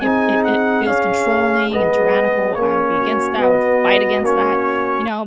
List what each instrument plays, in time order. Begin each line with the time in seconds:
0.00 tuba C4, trombone D#4, horn G#4, trumpet G#5
0.43 trumpet F#5
0.85 trombone C#4, tuba C#4, trumpet F5
1.71 tuba G#3, trombone B3, trumpet D#5
2.54 tuba A#3, trombone C#4, trumpet C#5
2.97 horn F#4
3.36 tuba B3, trombone B3, trumpet D#5
4.21 tuba A#3, trombone C#4, trumpet C#5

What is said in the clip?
if if it feels controlling and tyrannical, I would be against that. I would fight against that. You know,